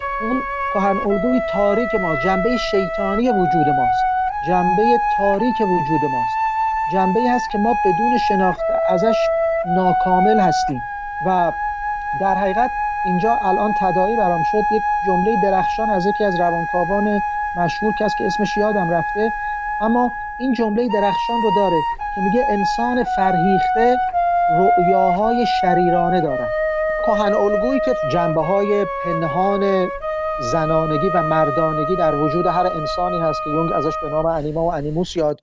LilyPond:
\new Staff \with { instrumentName = "flute" } { \time 4/4 \tempo 4 = 56 cis''4 e''2 fis''4 | gis''4 a''2 gis''4 | e''4 fis''4 gis''2~ | gis''1~ |
gis''2.~ gis''8 ais''8~ | ais''8 gis''4 fis''4 f''4 fis''8~ | fis''8 dis''2 cis''4. | dis''1 | }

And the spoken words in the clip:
اون کهن الگوی تاریک ما جنبه شیطانی وجود ماست. جنبه تاریک وجود ماست. جنبه هست که ما بدون شناخت ازش ناکامل هستیم. و در حقیقت اینجا الان تداعی برام شد. یک جمله درخشان از یکی از روانکاوان مشهور کس که اسمش یادم رفته. اما این جمله درخشان رو داره که میگه انسان فرهیخته رؤیاهای شریرانه دارد. کهن الگویی که جنبه های پنهان زنانگی و مردانگی در وجود هر انسانی هست که یونگ ازش به نام انیما و انیموس یاد